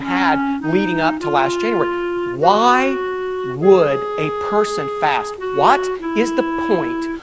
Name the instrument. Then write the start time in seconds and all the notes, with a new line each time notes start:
clarinet
0.00 C#4
0.59 D#4
1.19 F4
2.38 F#4
3.59 G#4
5.37 F#4
5.99 E4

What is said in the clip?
had leading up to last January. Why would a person fast? What is the point